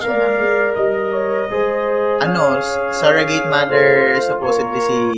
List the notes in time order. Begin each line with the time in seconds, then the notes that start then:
0.00 A#3 A#4 F5
0.06 D5
0.37 G#3
0.75 G3 D#5
1.12 C#5
1.50 G#3 G#4 C5
2.23 C#4 C#5 F5
3.68 A3 F4 C5
4.41 A#3 A#4 C#5